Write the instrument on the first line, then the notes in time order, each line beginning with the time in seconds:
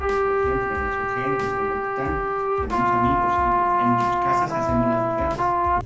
trombone
0.00 G4
2.70 F4
4.49 E4
5.37 F4